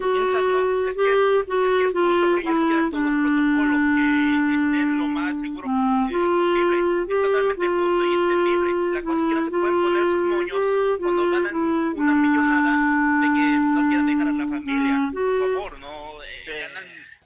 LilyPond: \new Staff \with { instrumentName = "clarinet" } { \time 4/4 \tempo 4 = 123 fis'2 g'4 fis'4 | f'4 e'4 d'2~ | d'2.~ d'8 c'8~ | c'8 f'2 g'4 f'8~ |
f'2~ f'8 e'4 f'8~ | f'4. g'4 f'4 e'8~ | e'8 d'2.~ d'8~ | d'2 cis'4 fis'4 | }